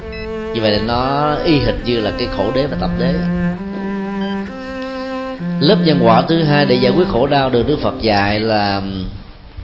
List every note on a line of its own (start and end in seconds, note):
0.00 0.89 A3
0.89 1.78 B3
1.82 2.69 C4
2.69 3.57 F3
3.57 4.46 G3
4.48 5.37 C4
5.38 6.26 F3
6.26 7.16 G3
7.18 8.08 C3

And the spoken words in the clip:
Như vậy là nó y hệt như là cái khổ đế và tập đế. Lớp nhân quả thứ hai để giải quyết khổ đau được đức phật dạy là